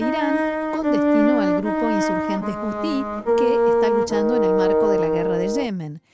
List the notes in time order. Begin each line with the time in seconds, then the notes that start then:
0.00 D#4
0.81 D4
1.63 D#4
2.41 G#3
3.25 A#3
4.08 D#3